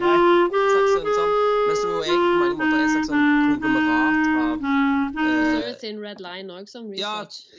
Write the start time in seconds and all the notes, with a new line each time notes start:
0.00 F4
0.50 G4
1.01 G#4
2.05 F4
2.55 D#4
3.07 D4
3.59 D#4
4.59 C#4
5.13 D#4